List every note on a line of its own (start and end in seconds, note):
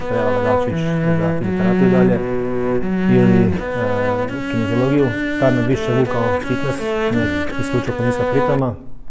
0.00 0.70 B3
0.70 1.42 E3
1.43 2.14 F#3
2.15 2.81 B2
2.81 3.53 F#3
3.59 4.29 B3
4.29 4.98 C#4
4.98 5.70 D4
5.73 6.05 A3
6.05 6.41 B3
6.43 6.78 C#4
6.78 7.13 A3
7.13 7.48 D4
7.50 7.86 C#4
7.88 8.59 B3